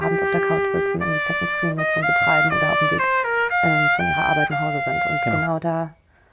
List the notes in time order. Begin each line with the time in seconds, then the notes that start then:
0.00 G4
0.99 D5
1.77 D#5
2.01 F5
2.50 D5
2.99 C5
3.24 A#4
3.50 F5
3.98 G5
4.50 F5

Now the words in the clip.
abends auf der Couch sitzen, irgendwie Second Screen Nutzung betreiben oder auf dem Weg ähm, von ihrer Arbeit nach Hause sind. Und genau, genau da